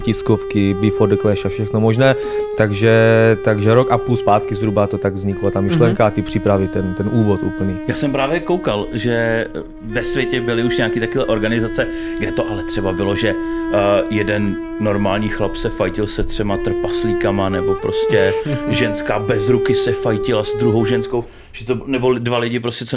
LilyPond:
\new Staff \with { instrumentName = "viola" } { \time 4/4 \tempo 4 = 91 g'2. gis'4 | g'1 | f'4 dis'2.~ | dis'2. f'4~ |
f'4 e'2.~ | e'1~ | e'4 f'4. g'8 a'4 | d'4 g'2 gis'8 g'8 | }